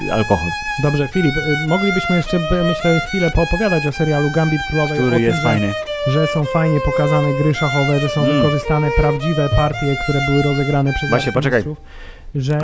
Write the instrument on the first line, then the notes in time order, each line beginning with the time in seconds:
violin
0.00 G#5
1.12 F#5
1.67 F5
2.26 D#5
2.80 F5
3.06 F#5
3.35 G#5
3.92 G5
5.29 F5
5.56 D#5
5.86 D5
6.43 C5
7.53 F5
7.93 D#5
8.07 D5
8.63 A#4
9.19 D#5
9.72 F5
10.86 G5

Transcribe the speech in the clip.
alkohol, Dobrze, Filip, y, moglibyśmy jeszcze, myślę, chwilę poopowiadać o serialu Gambit Królowej. który tym, jest że, fajny. Że są fajnie pokazane gry szachowe, że są Mm. wykorzystane prawdziwe partie, które były rozegrane przez Właśnie, poczekaj. arcymistrzów. Że...